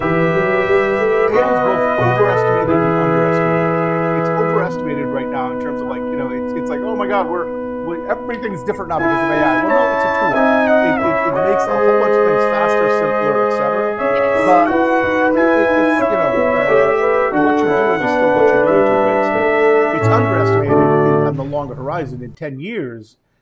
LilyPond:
<<
  \new Staff \with { instrumentName = "trumpet" } { \time 4/4 \tempo 4 = 90 e''2 dis''2 | e''2. fis''4~ | fis''1~ | fis''4. gis''4 a''4 gis''8 |
fis''8 e''8 dis''2.~ | dis''4 e''4 fis''4 gis''4 | e''2 fis''2 | e''2. d''4 | }
  \new Staff \with { instrumentName = "horn" } { \time 4/4 b'1~ | b'1~ | b'1~ | b'2~ b'8 cis''4 e''8 |
dis''8 cis''4 c''2~ c''8~ | c''4 cis''4 b'2 | cis''4. b'8 a'4 b'4~ | b'4 a'4. g'8 fis'4 | }
  \new Staff \with { instrumentName = "trombone" } { \time 4/4 g'2 fis'8 e'8 fis'16 gis'16 a'8 | gis'2. dis'4~ | dis'1~ | dis'4. e'2 dis'8~ |
dis'8 e'8 fis'8 gis'2~ gis'8~ | gis'2 fis'4 e'4~ | e'4 g'4 fis'8 e'8 d'4~ | d'2 cis'4 a4 | }
  \new Staff \with { instrumentName = "tuba" } { \time 4/4 e8 fis8 g8 a8 b4 b,4 | e2. b4~ | b1~ | b4. e'8 dis'8 cis'4 c'8~ |
c'8 cis'4 gis2~ gis8~ | gis4 cis'8 dis'8 e'8 dis'8 e'8 dis'8 | cis'8 b8 a4 d'8 cis'8 b8 a8 | g4 a4 a,4 d4 | }
>>